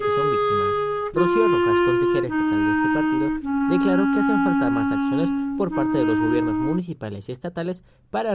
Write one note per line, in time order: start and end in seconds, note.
0.00 1.11 G#4
1.14 2.26 F4
2.26 3.39 D#4
3.41 5.67 C#4
5.67 6.79 D#4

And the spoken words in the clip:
que son víctimas. Rocío Rojas, consejera estatal de este partido, declaró que hacen falta más acciones por parte de los gobiernos municipales y estatales para